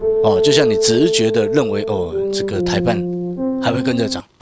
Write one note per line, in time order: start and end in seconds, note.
0.00 2.09 A3
2.09 2.52 G3
2.54 3.36 F3
3.36 4.20 C4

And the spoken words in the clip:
哦，就像你直觉的认为哦这个台办还会跟着涨，